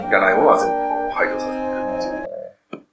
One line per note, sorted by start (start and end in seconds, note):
0.00 1.12 A#3
0.00 1.15 D4
0.00 1.15 A#4
0.00 1.13 G5
1.12 2.25 C4
1.12 2.26 D#4
1.12 2.26 C5
1.12 2.26 G#5